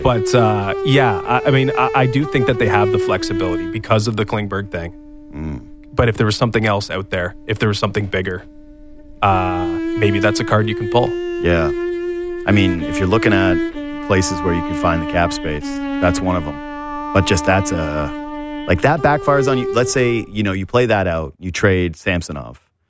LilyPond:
\new Staff \with { instrumentName = "viola" } { \time 4/4 \tempo 4 = 95 fis'4 g'4 a'4. g'8 | fis'4 e'4 d'2~ | d'1~ | d'2~ d'8. e'4~ e'16~ |
e'8. f'2. e'16~ | e'16 d'8 e'4 d'2~ d'16~ | d'8. cis'4 d'2~ d'16~ | d'2 g'2 | }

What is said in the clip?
But uh, yeah, I, I mean, I, I, do think that they have the flexibility because of the Klingberg thing. Mm. But if there was something else out there, if there was something bigger, uh, maybe that's a card you can pull. Yeah. I mean, if you're looking at places where you can find the cap space, that's one of them. But just that's a like that backfires on you. Let's say you know you play that out, you trade Samsonov,